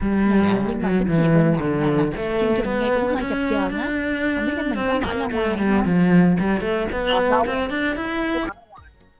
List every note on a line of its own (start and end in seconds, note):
0.00 0.80 G3
0.80 1.07 F#3
1.07 1.59 E3
1.59 2.12 D3
2.16 2.64 A3
2.64 3.17 B3
3.20 3.70 C#4
3.70 4.75 D4
4.75 5.01 C4
5.03 5.30 A#3
5.31 5.58 A3
5.58 5.84 G3
5.84 6.37 F3
6.39 6.60 G3
6.60 6.87 A3
6.91 7.45 B3
7.46 7.70 C4
7.70 7.95 D4
7.95 8.49 E4